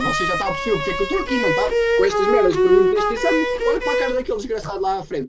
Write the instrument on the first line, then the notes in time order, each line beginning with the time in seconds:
viola
0.00 D#5
0.45 C#5
1.27 B4
1.70 A#4
2.09 G#4
2.53 F#4
2.96 G#4
3.16 B4
3.60 A#4
3.80 B4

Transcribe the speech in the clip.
Você já está a perceber porque é que eu estou aqui, não está? Com estas merdas, pergunto neste exame, olha para a cara daquele desgraçado lá à frente.